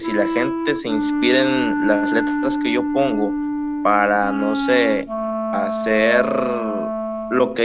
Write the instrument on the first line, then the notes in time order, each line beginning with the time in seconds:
clarinet
0.00 E4
0.83 D4
4.20 C#4
5.04 A3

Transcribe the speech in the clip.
si la gente se inspira en las letras que yo pongo para, no sé, hacer lo que